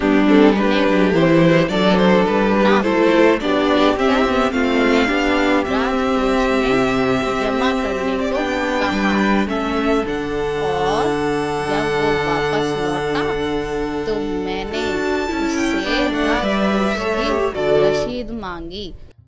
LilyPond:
<<
  \new Staff \with { instrumentName = "violin" } { \time 4/4 \tempo 4 = 106 g'8 a'8 b'4 c''4 d''8 c''8 | b'4 c''4 d''4 e''4 | f''2 e''2~ | e''2~ e''8 d''16 g''4~ g''16~ |
g''8. e''4 fis''2~ fis''16~ | fis''1~ | fis''2 a''4. g''8~ | g''8 fis''8 e''2 d''4 | }
  \new Staff \with { instrumentName = "violin" } { \time 4/4 d'4 g'2 a'4~ | a'8 g'8 a'4 g'2 | f'4 g'2.~ | g'2.~ g'8. b'16~ |
b'8. a'2.~ a'16~ | a'1~ | a'1 | d''2 cis''4 a'4 | }
  \new Staff \with { instrumentName = "viola" } { \time 4/4 b8 c'8 d'4 e'4 d'4~ | d'4 e'4 d'4 c'8 b8 | c'4 d'4 c'2~ | c'2~ c'8. d'4~ d'16~ |
d'8. cis'4 d'2~ d'16~ | d'1~ | d'2 fis'4 e'4 | d'4 b'4 a'8 g'8 fis'4 | }
  \new Staff \with { instrumentName = "cello" } { \time 4/4 g4. fis8 e4 fis4 | g4 a4 b4 c'4 | a4 b4 c'4.~ c'16 c16~ | c8. c'2 b4 g16~ |
g8. a4 d2~ d16~ | d1~ | d2 d'4 cis'4 | b8 a8 g4 a4 d4 | }
>>